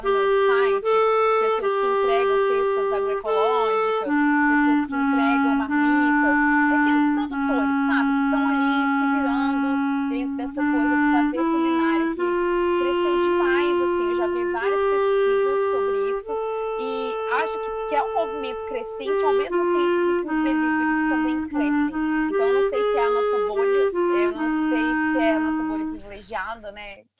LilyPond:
\new Staff \with { instrumentName = "clarinet" } { \time 4/4 \tempo 4 = 74 g'4 a'4 g'2 | a'4 d'4 cis'4 d'4~ | d'4 cis'2.~ | cis'4 d'4 e'4 f'4~ |
f'2 g'2 | a'2.~ a'8 g'8 | f'4 dis'4. d'8 dis'8 g'8 | gis'4 g'8 f'8 dis'2 | }